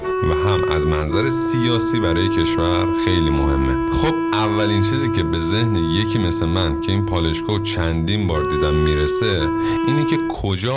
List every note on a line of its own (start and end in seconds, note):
0.00 1.03 F#4
1.07 8.31 E4
8.31 9.34 F#4
9.36 10.34 E4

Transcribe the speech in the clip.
و هم از منظر سیاسی برای کشور خیلی مهمه. خب اولین چیزی که به ذهن یکی مثل من که این پالایشگاه چندین بار دیدم می‌رسه اینه که کجا